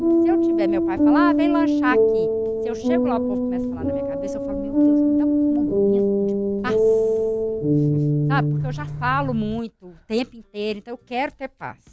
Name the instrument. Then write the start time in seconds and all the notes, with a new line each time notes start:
tuba
0.00 E4
0.96 D4
1.90 A3
2.83 B3
3.82 C#4
4.72 D4
5.70 G3
6.67 A3
7.61 D3